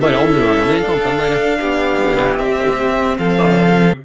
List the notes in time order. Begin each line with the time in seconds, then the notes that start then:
0.00 C#4 E4 A4 E5
0.77 D4 F5
1.60 B3 G4
2.37 C4 E5
3.18 F3 A4 F5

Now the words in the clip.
bare andre gangen i den kampen der, jeg. Stemmer, du